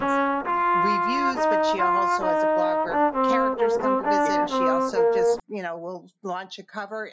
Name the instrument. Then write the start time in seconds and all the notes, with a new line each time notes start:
trombone
0.00 C#4
0.45 F4
1.36 D#4
1.78 F4
2.21 D#4
2.91 D4
3.13 C4
3.57 A#3
3.80 C4
4.04 D4
4.49 C4
4.92 A#3